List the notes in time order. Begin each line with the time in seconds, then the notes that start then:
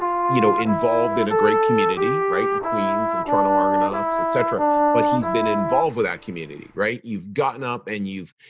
0.00 F4
0.65 E4
1.30 A4
1.96 G4
2.63 E4
3.26 D4
3.92 E4
4.57 D4
5.21 E4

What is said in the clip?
you know involved in a great community right in queens and toronto argonauts etc but he's been involved with that community right you've gotten up and you've